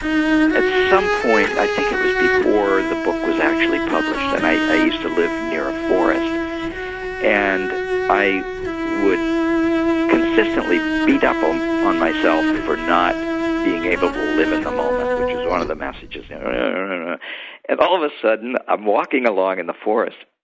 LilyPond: \new Staff \with { instrumentName = "cello" } { \time 4/4 \tempo 4 = 123 dis'4 fis'4 gis'8 a'8 gis'4 | fis'4 e'2. | dis'8 cis'8 dis'4 e'2~ | e'4.~ e'16 fis'2~ fis'16~ |
fis'4.~ fis'16 e'2~ e'16~ | e'4.~ e'16 dis'4 e'4~ e'16~ | e'8. dis'4 e'2~ e'16~ | e'8 cis'8 dis'4 b2 | }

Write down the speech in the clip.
at some point, I think it was before the book was actually published, and I, I used to live near a forest, and I would consistently beat up on, on myself for not being able to live in the moment, which is one of the messages. And all of a sudden, I'm walking along in the forest,